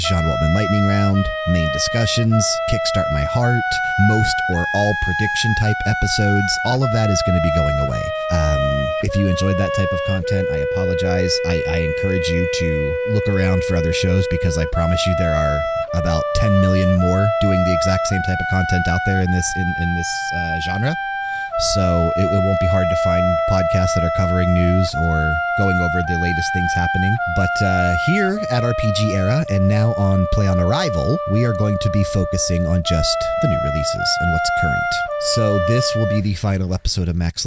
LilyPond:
\new Staff \with { instrumentName = "clarinet" } { \time 4/4 \tempo 4 = 53 e''4 dis''4 e''4 fis''4 | gis''4 fis''4 e''4 dis''4 | cis''4 b'2.~ | b'4 e''4 d''4 e''4 |
fis''4 g''2 e''4~ | e''2 f''4 g''4 | f''4 dis''4 d''2~ | d''4 e''4 f''4 d''4 | }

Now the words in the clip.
Sean Waltman Lightning Round, main discussions, Kickstart My Heart, most or all prediction type episodes. All of that is going to be going away. Um, if you enjoyed that type of content, I apologize. I, I encourage you to look around for other shows because I promise you there are about 10 million more doing the exact same type of content out there in this in in this uh, genre. So it, it won't be hard to find podcasts that are covering news or going over the latest things happening. But uh, here at RPG Era and now on Play on Arrival, we are going to be focusing on just the new releases and what's current. So this will be the final episode of Max